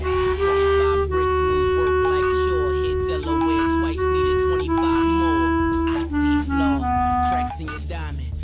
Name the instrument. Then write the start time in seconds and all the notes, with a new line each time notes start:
clarinet
0.00 F#4
0.37 G4
1.07 F#4
3.23 E4
3.94 F#4
4.64 E4
6.08 D4
6.45 C#4
6.78 B3